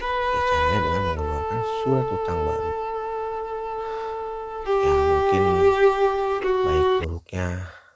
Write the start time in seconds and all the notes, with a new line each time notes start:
0.00 B4
1.16 A4
4.65 G4
6.43 F#4